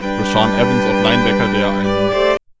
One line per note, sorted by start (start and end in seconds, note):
0.00 2.10 G3
0.00 1.83 D4
0.00 2.11 B4
0.00 1.83 G5
1.83 2.37 G4
1.83 2.37 D5
2.12 2.37 A3
2.12 2.37 C5